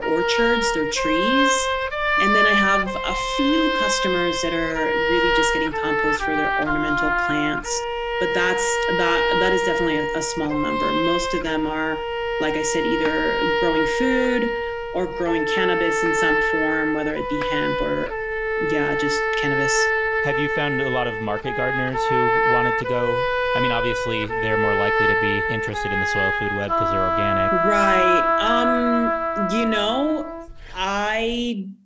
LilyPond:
\new Staff \with { instrumentName = "oboe" } { \time 4/4 \tempo 4 = 63 ais'4 c''4 d''4 c''4~ | c''4 ais'4 a'8 g'8 f'4 | ais'2. c''4 | ais'1 |
a'2 b'4 a'4~ | a'2~ a'8 gis'8 a'4 | b'4. a'4. gis'4 | e'1 | }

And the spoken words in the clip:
orchards, their trees. And then I have a few customers that are really just getting compost for their ornamental plants but that's that that is definitely a, a, small number. Most of them are like i said either growing food or growing cannabis in some form whether it be hemp or yeah just cannabis. Have you found a lot of market gardeners who wanted to go? I mean obviously they're more likely to be interested in the soil food web because they're organic. Right. Um you know i